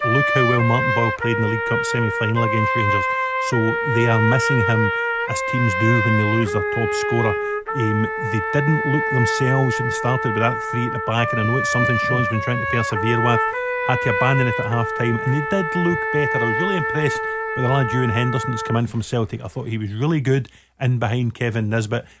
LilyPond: \new Staff \with { instrumentName = "trumpet" } { \time 4/4 \tempo 4 = 102 d''4 c''4 ais'2 | c''2 ais'2~ | ais'4 c''2 gis'4~ | gis'4 a'2.~ |
a'2. d''4~ | d''4 cis''4 a'4 b'4~ | b'4 a'2.~ | a'1 | }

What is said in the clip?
Look how well Martin Boyle played in the League Cup semi final against Rangers. So they are missing him as teams do when they lose their top scorer. Um, they didn't look themselves and started with that three at the back, and I know it's something Shaun's been trying to persevere with. Had to abandon it at half time, and they did look better. I was really impressed by the lad Ewan Henderson that's come in from Celtic. I thought he was really good in behind Kevin Nisbet,